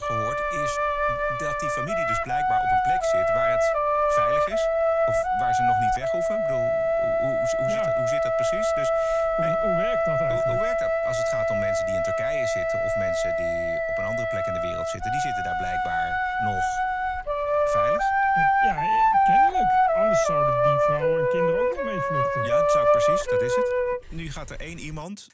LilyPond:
\new Staff \with { instrumentName = "flute" } { \time 4/4 \tempo 4 = 80 d''2~ d''8 e''8 fis''4 | e''4 d''4 e''4 fis''4 | e''1~ | e''1~ |
e''1 | fis''2. d''4 | g''4 a''8 g''8 fis''8 e''8 d''4 | b'4 cis''4 d''4 b'4 | }